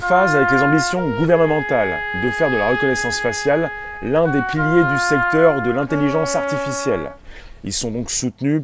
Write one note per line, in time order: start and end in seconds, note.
0.00 0.96 F4
0.96 1.27 A#4
1.27 4.21 G#4
4.24 4.56 F#4
4.56 5.86 F4
5.87 7.17 C#4